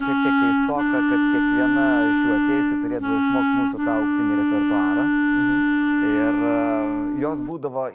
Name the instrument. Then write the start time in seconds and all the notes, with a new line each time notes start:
clarinet
0.00 C#4
0.75 D4
2.99 C#4
3.75 D4